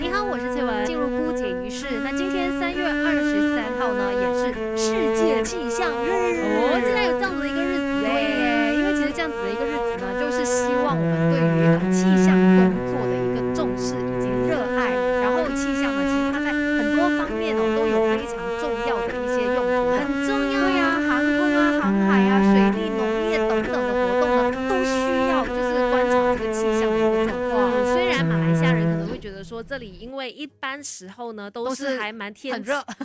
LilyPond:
\new Staff \with { instrumentName = "cello" } { \time 4/4 \tempo 4 = 66 b2 cis'4 d'4 | b4 a4 ais4 b4 | cis'4 d'4 ais4 b4 | e4 fis4 b,2 |
b4 cis'4 d'4 a4 | ais4 b4 cis'4 d'4 | g4 a4 b4 c'4 | b4 a4 b4 e4 | }